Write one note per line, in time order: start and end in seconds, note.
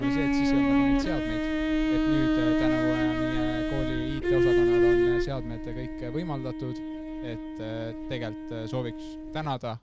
0.00 1.03 C#4
1.03 4.19 D#4
4.23 5.27 F4
5.27 9.45 D#4